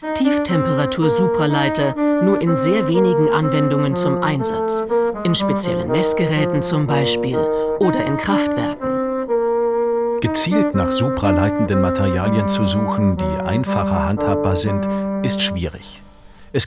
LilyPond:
\new Staff \with { instrumentName = "bassoon" } { \time 4/4 \tempo 4 = 123 dis'8 d'8 c'4 ais4 dis'4 | d'4 c'4 ais4 c'4 | f4 a4 ais8 gis8 g8 f8 | dis4 f4 ais,4 dis4 |
dis'4 d'4 c'4 ais4~ | ais4 dis'8 d'8 c'4 d'4 | c'4 g2 fis4 | g4 d4 g2 | }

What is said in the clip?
Tieftemperatur-Supraleiter nur in sehr wenigen Anwendungen zum Einsatz, in speziellen Messgeräten zum Beispiel oder in Kraftwerken. Gezielt nach supraleitenden Materialien zu suchen, die einfacher handhabbar sind, ist schwierig. Es